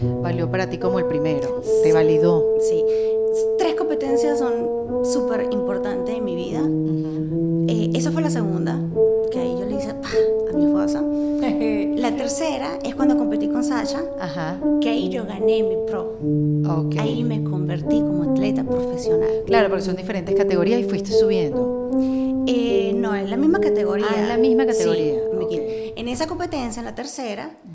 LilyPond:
\new Staff \with { instrumentName = "tuba" } { \time 4/4 \tempo 4 = 74 b,4 b4 a2~ | a4 ais4 b2 | dis4 e2 a8 b8 | cis'8 a8 d'2 cis'4 |
d'4 cis'4 d'8 fis8 a4 | d2 d'8 c'8 b8 a8 | g8 fis8 g4 a8 b8 c'4 | g4 gis4 a2 | }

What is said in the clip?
valió para ti como el primero, te validó. Sí. Tres competencias son súper importantes en mi vida. Eh, esa fue la segunda, que ahí yo le hice ¡pah! a mi esposa. La tercera es cuando competí con Sasha, Ajá, que ahí yo gané mi pro. ok. Ahí me convertí como atleta profesional. Claro, porque son diferentes categorías y fuiste subiendo. Eh, no, es la misma categoría. Ah, es la misma Sí, categoría, ok. En esa competencia, en la tercera,